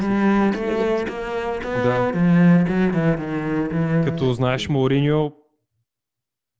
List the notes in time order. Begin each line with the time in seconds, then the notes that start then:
0.00 G3
0.54 A3
1.08 A#3
1.63 B3
2.13 F3
2.68 F#3
2.93 E3
3.17 D#3
3.71 E3